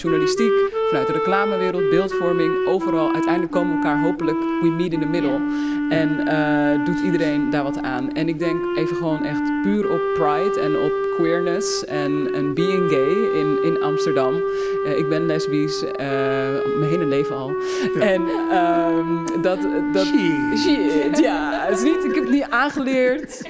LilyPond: \new Staff \with { instrumentName = "clarinet" } { \time 4/4 \tempo 4 = 86 fis'8 g'8 a'4. g'8 fis'4 | e'4 d'4 e'4 d'4~ | d'1 | f'4 d'4 g'2~ |
g'4 fis'4 g'2~ | g'2. gis'4~ | gis'4 fis'4 e'2 | d'2. fis'4 | }